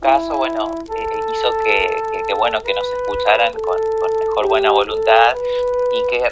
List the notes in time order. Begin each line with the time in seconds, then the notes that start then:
0.02 E4
0.88 A4
2.64 B4
3.54 A4
4.40 G4
4.86 A4
5.31 B4